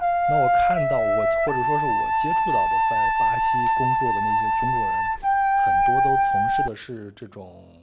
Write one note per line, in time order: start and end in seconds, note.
0.00 0.74 F5
0.74 1.47 E5
1.47 5.17 A5
5.22 6.68 G5